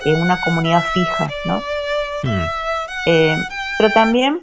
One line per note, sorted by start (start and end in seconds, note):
0.00 0.64 F#5
0.64 1.27 E5
1.29 2.24 D5
2.25 2.87 E5
2.87 3.49 F#5
3.49 4.13 G5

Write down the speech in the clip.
en una comunidad fija, ¿no? Mm, Eh, pero también